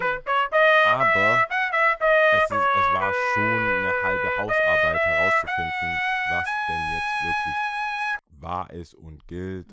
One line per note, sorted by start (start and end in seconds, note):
0.00 0.22 B4
0.26 0.51 C#5
0.52 0.98 D#5
0.98 1.48 E5
1.50 1.72 F#5
1.72 1.97 E5
2.00 2.50 D#5
2.50 3.00 C#5
3.00 4.47 B4
4.47 4.93 D#5
4.93 5.43 E5
5.47 6.45 F#5
6.45 8.19 G#5